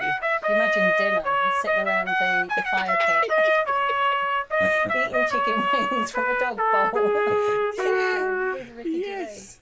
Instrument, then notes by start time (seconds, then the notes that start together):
trumpet
0.00 F#5
0.21 E5
0.42 D#5
1.24 C#5
1.66 D#5
1.85 E5
2.06 F#5
2.48 G#5
2.65 F#5
2.87 E5
3.29 D#5
3.65 C#5
4.50 D#5
4.88 E5
5.12 D#5
5.30 C#5
6.14 B4
6.57 A4
6.94 G#4
7.78 F#4